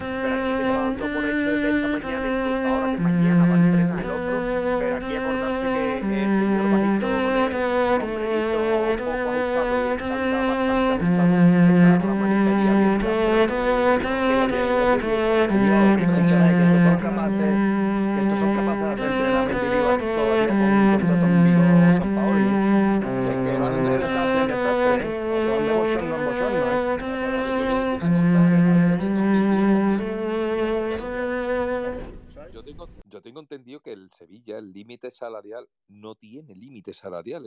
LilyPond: \new Staff \with { instrumentName = "cello" } { \time 4/4 \tempo 4 = 60 c'4 d'4 c'4 f4 | b4 c'4 g4 c'8 b8 | a4 b4 c'4 f4 | g4 a8 b8 c'8 b8 a8 g8 |
f4 g2 c'8 b8 | a8 g8 f4 g4 c4 | c'8 b8 a4 b4 c'4 | f4 g4 a4 b4 | }